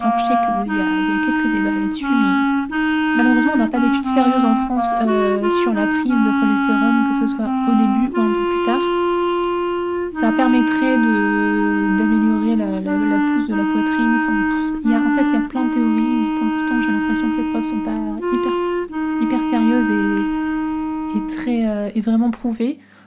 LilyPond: \new Staff \with { instrumentName = "clarinet" } { \time 4/4 \tempo 4 = 89 ais4 dis'2 cis'4 | dis'4. cis'8 c'4 ais8 fis'8 | f'8 dis'8 cis'2 c'4 | f'2. dis'4~ |
dis'2. d'4 | dis'2 d'4 dis'4~ | dis'2. f'4 | dis'1 | }